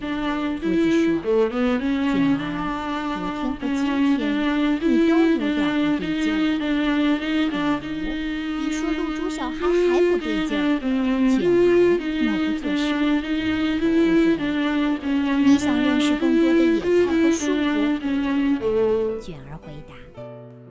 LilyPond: \new Staff \with { instrumentName = "viola" } { \time 4/4 \tempo 4 = 100 d'4 e'4 a8 b8 cis'4 | d'2 cis'4 d'4 | e'4 d'4 dis'4 d'4 | dis'8 d'8 dis'2. |
f'4 dis'8 d'8 c'4 f'4 | dis'4 d'4 dis'4 e'4 | d'4 cis'4 d'4 e'4 | f'8 e'8 d'4 cis'4 a4 | }